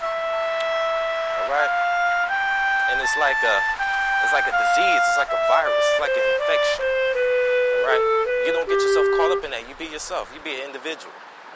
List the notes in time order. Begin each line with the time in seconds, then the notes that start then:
0.00 E5
1.56 F5
2.28 G5
3.01 A5
3.77 G5
4.50 F5
5.27 E5
5.63 D5
6.04 C5
6.39 D5
6.78 C5
7.15 B4
7.88 A4
8.26 B4
8.67 G4